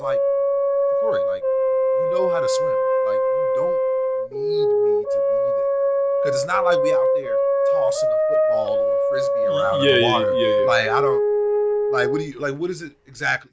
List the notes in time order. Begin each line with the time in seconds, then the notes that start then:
0.00 C#5
1.41 C5
4.31 G#4
5.03 C#5
6.51 C5
7.23 C#5
7.94 D#5
8.65 C#5
10.12 C5
10.83 G#4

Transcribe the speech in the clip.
like, Jacory, like, you know how to swim. Like, you don't need me to be there. Cause it's not like we out there tossing a football or a frisbee around Yeah, in the water. yeah, yeah. Like, I don't like what do you like what is it exactly?